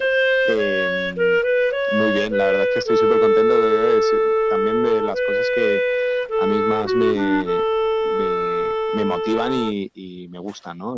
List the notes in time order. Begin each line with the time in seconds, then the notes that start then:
0.00 C5
0.57 C#5
1.16 A#4
1.43 B4
1.71 C#5
2.30 B4
2.85 A4
5.13 B4
6.28 A4
6.84 F#4
7.14 D4
7.44 A4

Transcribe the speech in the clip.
Eh, muy bien, la verdad es que estoy súper contento de, también de las cosas que a mí más me, me, motivan y, me gustan, ¿no?